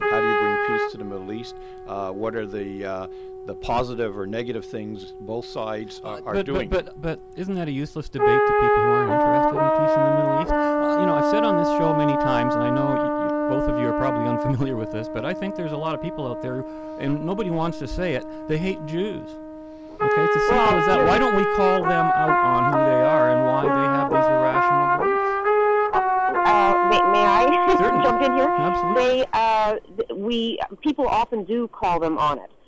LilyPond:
\new Staff \with { instrumentName = "trombone" } { \time 4/4 \tempo 4 = 66 gis'4 fis'2.~ | fis'1~ | fis'4 gis'4 d'8 dis'4 d'8~ | d'1 |
dis'1~ | dis'2 gis'2 | fis'8 f'8 dis'4 cis'8 dis'8 f'8 g'8 | gis'8 fis'8 f'2. | }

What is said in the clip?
How do you bring peace to the Middle East? Uh, what are the uh, the positive or negative things both sides are, are but, doing? But, but but isn't that a useless debate to people who aren't interested in peace in the Middle East? Uh, you know, I've said on this show many times, and I know you, you, both of you are probably unfamiliar with this, but I think there's a lot of people out there, who, and nobody wants to say it. They hate Jews. Okay, it's as simple Well, as that. Why don't we call them out on who they are and why they have these irrational beliefs? Uh, may, may I jump in here? Absolutely. They, uh, th- we people often do call them on it,